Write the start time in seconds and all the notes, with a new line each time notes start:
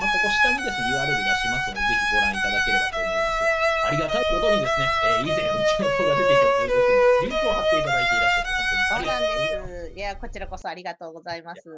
0.00 G#5
0.57 F#5
1.75 G#5
2.33 F#5
2.92 E5
4.08 D#5
4.65 E5
5.25 D#5
5.81 C#5
6.68 B4
7.30 D#5
7.86 F5
8.44 F#5
9.04 D#5